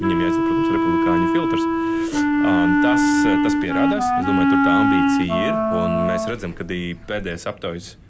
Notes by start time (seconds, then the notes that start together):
0.00 E4
2.11 D4
3.67 C#4
3.96 B3
4.21 C#4
5.27 A3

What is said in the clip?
Viņam jāizsver, protams, republikāņu filtrs. Um, tas, tas pierādās. Es domāju, tur tā ambīcija ir, un mēs redzam, ka pēdējais aptaujas